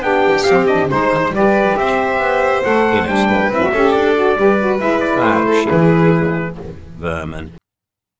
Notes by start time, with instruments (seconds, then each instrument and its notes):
0.00 double bass B3, saxophone D4, violin G4, trumpet G5
0.43 double bass C4, saxophone C4, trumpet F5
0.66 saxophone D4, trumpet D#5
0.88 double bass G#3, saxophone D#4, violin C5, trumpet C5
1.30 double bass G3, saxophone G4, violin B4, trumpet D5
1.76 double bass C4, violin C5, trumpet E5
2.20 double bass B3
2.64 double bass A3, saxophone A4, trumpet F#5
3.06 double bass G3, saxophone D4, trumpet G5
3.27 violin B4
3.48 double bass C4, saxophone E4, trumpet E5
3.62 saxophone F#4
3.72 double bass C#4, saxophone G4, violin A4
3.91 double bass D4, trumpet D5
4.15 saxophone F#4
4.36 double bass G3, saxophone G4, violin B4
4.59 saxophone F#4
4.79 double bass G#3, saxophone E4, trumpet E5
5.00 trumpet D5
5.22 double bass A3, trumpet C5
5.45 violin A4
5.66 double bass E3, violin G#4, trumpet B4